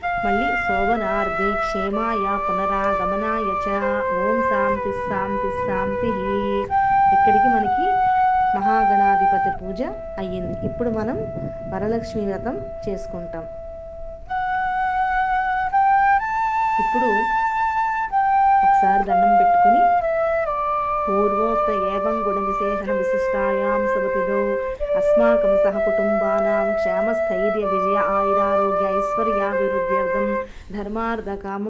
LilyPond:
\new Staff \with { instrumentName = "flute" } { \time 4/4 \tempo 4 = 63 f''4 e''4 d''2 | c''4 b'2 g''4 | fis''4 g''4 e''2~ | e''2. fis''4~ |
fis''8 g''8 a''2 g''4 | f''4 e''8 d''2~ d''8 | c''2 d''4 e''4~ | e''4 d''2 c''4 | }